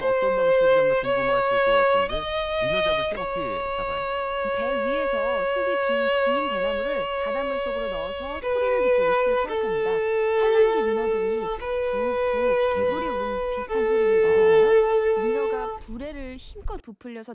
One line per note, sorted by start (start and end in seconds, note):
0.00 1.04 C5
1.04 2.08 C#5
2.08 3.13 D#5
3.15 8.42 C#5
8.42 9.47 B4
9.47 11.58 A4
11.60 13.67 B4
13.67 15.78 A4